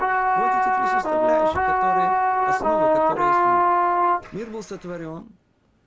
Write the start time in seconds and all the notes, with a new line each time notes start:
0.00 F#4
1.04 D#4
1.55 F#4
2.63 D#4
3.16 F4